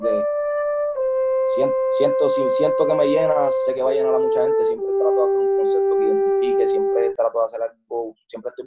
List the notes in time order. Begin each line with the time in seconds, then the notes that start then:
0.00 D5
0.95 C5
3.82 A4
4.77 G4